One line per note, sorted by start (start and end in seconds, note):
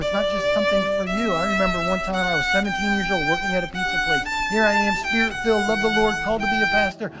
0.01 1.06 D5
1.06 2.12 E5
2.13 2.64 F#5
2.64 3.70 G5
3.74 4.25 F#5
4.25 5.03 A5
5.03 5.30 G5
5.30 6.36 F#5
6.39 6.91 G5